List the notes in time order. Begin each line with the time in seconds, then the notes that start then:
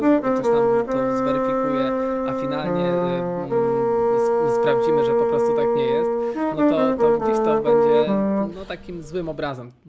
0.00 D4
0.22 C4
0.42 A#3
0.86 C4
2.63 F3
3.49 A#3
6.34 D#4
6.56 D4
6.75 C4
6.97 A#3
7.18 A3
7.64 A#3
8.05 G3